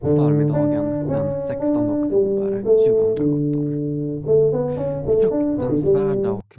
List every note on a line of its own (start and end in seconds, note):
0.03 0.52 D3
0.52 1.05 D4
1.08 1.60 C#4
1.60 2.10 D4
2.10 2.63 G3
2.65 3.16 A3
3.16 4.22 D3
4.26 4.52 A3
4.52 4.76 B3
4.76 5.03 C#4
5.06 5.30 A3
5.30 5.57 D4
5.58 5.68 B3
5.68 5.82 D3
5.84 6.37 G3